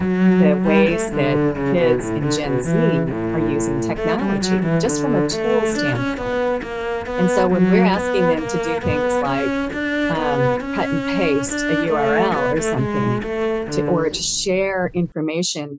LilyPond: \new Staff \with { instrumentName = "cello" } { \time 4/4 \tempo 4 = 136 fis4. g8 a8 d4 cis8 | b,8 a,8 d8 b,8 e4 a,4~ | a,4 a8 g8 fis8 e8 d4 | a4 d'8 cis'8 b4 ais4 |
b4 fis4 b4 ais4 | b4 cis'4 d'4 b4 | cis'2 d'4 a4 | b8 a8 gis4 a4 d4 | }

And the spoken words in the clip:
the ways that kids in Gen Z are using technology, just from a tool standpoint. And so when we're asking them to do things like um, cut and paste a URL or something, to, or to share information